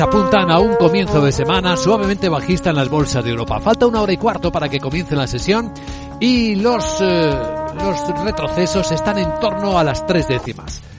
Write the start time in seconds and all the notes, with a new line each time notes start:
0.01 C4
0.54 A#3
1.04 G#3
1.34 A#3
1.61 C4
2.14 C#4
6.68 D#4
7.75 D4
8.28 D#4